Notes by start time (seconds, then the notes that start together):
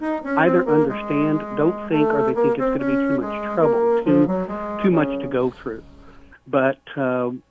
0.00 D#4
0.23 C#4
0.44 C4
0.65 A#3
0.88 G#3
1.91 A3
2.34 A#3
2.58 C4
2.77 C#4
3.21 G#3
3.59 A#3
4.05 F3
4.26 F#3
4.47 G#3
4.90 C#3